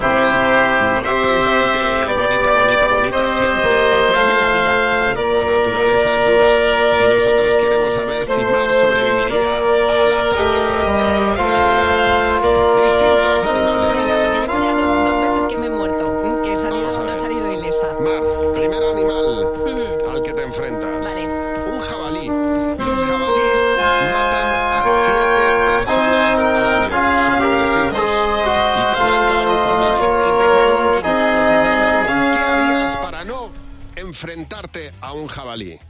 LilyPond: <<
  \new Staff \with { instrumentName = "violin" } { \time 4/4 \tempo 4 = 58 c''4 e''4 d''4 dis''4 | f''4 d''2. | c''4 d''4 dis''4 f''4 | d''4 dis''4 f''4 g''4~ |
g''1~ | g''2. gis''4 | g''4 gis''8 g''8 f''4 dis''4 | f''8 dis''8 cis''4 dis''4 f''4 | }
  \new Staff \with { instrumentName = "oboe" } { \time 4/4 g'4 c''4 d''4 c''4~ | c''4 ais'2. | c''4 ais'2 c''4 | ais'4. a'8 ais'2~ |
ais'1~ | ais'2 c''2 | cis''4 c''8 ais'8 gis'8 ais'8 c''4~ | c''4 ais'4 gis'2 | }
  \new Staff \with { instrumentName = "trombone" } { \time 4/4 e'4 g'2. | f'1~ | f'2 g'4 f'4~ | f'4 dis'4 f'4 dis'4~ |
dis'1~ | dis'2. f'4~ | f'4 dis'4 f'8 g'8 gis'8 fis'8 | f'2 dis'4 cis'4 | }
  \new Staff \with { instrumentName = "bassoon" } { \time 4/4 c4 c'4 b4 c'8 ais8 | a4 ais2. | a4 ais4 a8 g8 a4 | ais4 c'4 d'4 dis'4~ |
dis'4 dis2. | dis'4. d'8 c'8 ais8 gis4 | ais4 c'4 cis'4 gis4 | a4 ais4 c'4 cis'4 | }
>>